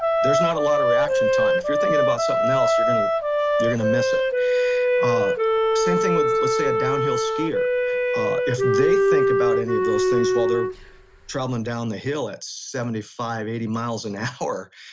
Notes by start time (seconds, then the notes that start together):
0.00 E5
0.54 D5
1.07 C5
1.63 D5
2.16 E5
3.21 D5
3.78 C5
4.31 B4
5.37 A4
7.51 B4
8.58 G4
9.64 F#4